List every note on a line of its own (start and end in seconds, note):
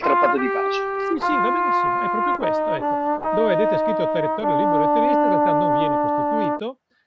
0.02 0.37 F4
0.37 1.17 G4
1.21 2.40 F4
2.40 2.80 D#4
2.80 3.20 D4
3.23 4.41 D#4
4.41 6.60 D4